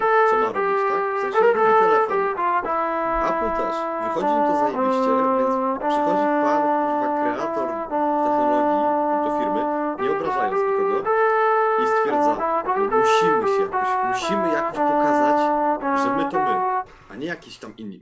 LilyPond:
\new Staff \with { instrumentName = "trombone" } { \time 4/4 \tempo 4 = 114 a'4 g'4. a'16 ais'16 a'4 | g'8 f'8 e'2. | d'4 c'2 d'4~ | d'2 e'4 d'4~ |
d'2. g'8 fis'8 | g'4 a'2 d'8 e'8 | fis'16 g'16 a'4 g'8 fis'4 e'4 | d'2 cis'4 fis'4 | }